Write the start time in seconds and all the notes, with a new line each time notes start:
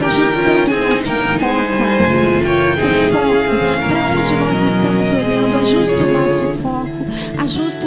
0.00 D#4 G4 A#4 G5
0.35 C#4 F4
0.67 C4 D#4 G#4 G#5
1.04 A#3 A#4 G5
1.38 G#3 C5 G#5
1.69 G3
2.06 G#3 F4
2.43 A#3 C#5 G5
2.75 C4 D#4 G#4
3.10 C#4 F5
3.46 C4
3.80 A#3 A#4
4.14 G#3
4.50 F#3 D#5
5.18 G#3 C4 G#4
5.87 C#3 F4 C#5